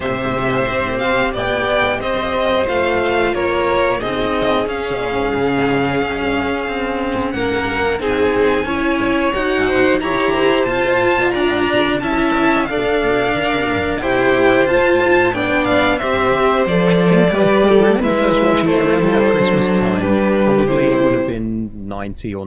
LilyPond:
<<
  \new Staff \with { instrumentName = "violin" } { \time 4/4 \tempo 4 = 90 e''4. f''8 g''4 dis''4 | f''4 cis''4 dis''4 f''4~ | f''2. fis''4 | gis''2 fis''4 ais''4 |
a''4 ais''4 a''4 f''4~ | f''4 g''4 a''4 g''8 f''8 | e''4 d''2 e''4 | c''2 b'4 c''4 | }
  \new Staff \with { instrumentName = "violin" } { \time 4/4 c''2 d''4 c''4~ | c''4 ais'4 gis'2~ | gis'2. ais'4 | gis'4 cis''4. c''8 cis''8 c''8~ |
c''4 d''4 e''4 d''4~ | d''4 c''2 d''4 | c''2 b'8 a'8 b'4 | a'2 g'2 | }
  \new Staff \with { instrumentName = "viola" } { \time 4/4 g'1 | f'2 dis'4 cis'4~ | cis'1 | dis'4 e'4 fis'4 g'4 |
f'2 e'4 a'4 | ais'4 g'4 f'4 d'4 | g'4 a'4 g'4 e'4~ | e'4 d'2 e'4 | }
  \new Staff \with { instrumentName = "cello" } { \time 4/4 c4 c'4 b4 c'4 | a4 ais4 c'4 cis'4 | cis4 cis'4 c'4 ais4 | c'4 cis'4 dis'4 e'4 |
f'4 d'4 cis'4 d'4~ | d'4 e'4 f'4 b4 | c'4 f4 g4 gis4 | a8 g8 fis4 g4 c4 | }
>>